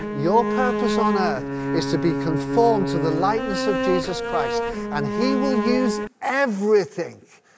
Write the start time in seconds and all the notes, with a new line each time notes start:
0.00 G#3
1.35 C#3
3.36 C4
4.05 A#3
4.73 G#3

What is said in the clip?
Your purpose on earth is to be conformed to the likeness of Jesus Christ, and He will use everything